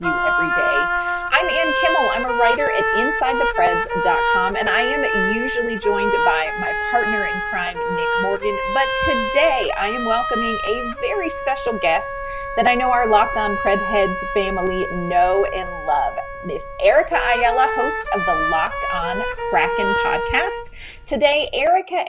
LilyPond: \new Staff \with { instrumentName = "oboe" } { \time 4/4 \tempo 4 = 93 f'2 c''4. ais'8 | a'4 ais'8 a'8 ais'4 a'4~ | a'4 ais'4 gis'2 | ais'4 c''2 dis''4~ |
dis''4 cis''2.~ | cis''1~ | cis''2~ cis''8 b'8 a'4 | d''4 cis''8 b'8 ais'2 | }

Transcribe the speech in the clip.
you every day. I'm Ann Kimmel. I'm a writer at InsideThePreds.com, and I am usually joined by my partner in crime, Nick Morgan. But today I am welcoming a very special guest that I know our Locked On Pred heads family know and love. Miss Erica Ayala, host of the Locked On Kraken podcast. Today, Erica